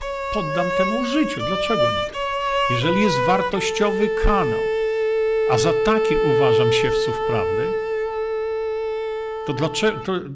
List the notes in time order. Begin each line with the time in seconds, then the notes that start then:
0.01 C#5
1.39 D5
2.13 C#5
2.81 B4
3.55 A4